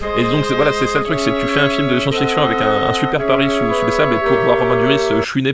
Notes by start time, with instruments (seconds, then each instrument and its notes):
0.00 bassoon G#3, clarinet G#4, oboe C5, flute D#5
1.04 bassoon C#4, oboe C#5, flute E5
2.07 bassoon C4, clarinet A4, oboe D#5
2.14 flute F#5
3.15 bassoon C#4, clarinet G#4, oboe C#5, flute E5
3.67 bassoon B3
4.19 bassoon A#3, clarinet G4